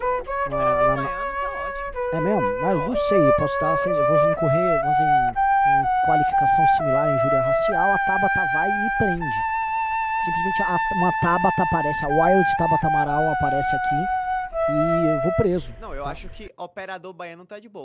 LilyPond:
\new Staff \with { instrumentName = "flute" } { \time 4/4 \tempo 4 = 124 b'8 cis''8 d''4 cis''2 | b'2 d''4 cis''4 | d''4 e''4 fis''4 g''4 | fis''4 g''4 e''2 |
g''2. a''4~ | a''1~ | a''4 g''4 a''8 g''8 fis''4~ | fis''2 e''2 | }